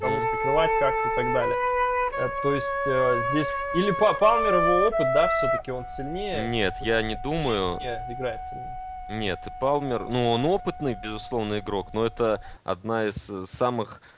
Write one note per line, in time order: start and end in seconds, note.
0.00 1.40 A4
1.40 2.10 B4
2.11 4.20 C#5
4.20 4.89 D5
4.91 5.58 E5
5.58 12.55 F#5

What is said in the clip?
кого прикрывать, как и так далее. Э, то есть э, здесь или Палмер его опыт, да, все-таки он сильнее. Нет, я не думаю. Играет сильнее. Нет, Палмер, ну он опытный, безусловно, игрок, но это одна из самых